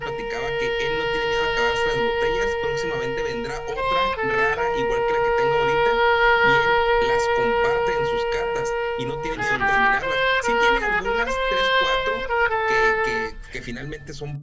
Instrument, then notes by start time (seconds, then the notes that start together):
oboe
0.01 A#4
3.76 C5
4.16 A4
4.56 A#4
9.37 G#4
9.59 G4
10.02 C5
10.43 A#4
10.80 G#4
11.04 A#4
11.26 C5
12.28 A#4
12.49 A4